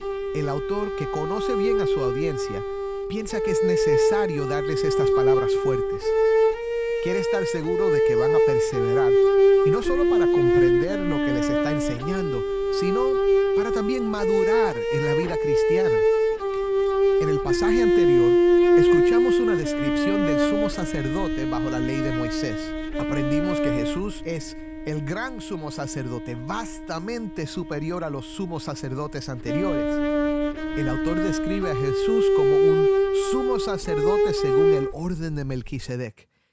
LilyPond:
\new Staff \with { instrumentName = "viola" } { \time 4/4 \tempo 4 = 55 g'2. a'4 | g'4. a'8 ais'4 a'4 | g'4 f'4 d'4 g'4~ | g'4 a'8 ais'8 a'4 g'4 |
f'2 d'4 dis'4~ | dis'4 d'4 dis'2~ | dis'2. d'4 | dis'4 g'2 gis'8 g'8 | }